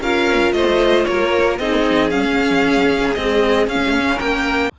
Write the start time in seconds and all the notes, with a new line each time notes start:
0.00 C#4 F4 A#4 F5
0.52 A3 C5 D#5
1.04 A#3 A#4 C#5
1.58 C4 D#4 G#4 D#5
2.09 C#4 F5
3.14 G#3 C4 D#5
3.67 C#4 F5
4.14 A#3 A#4 G5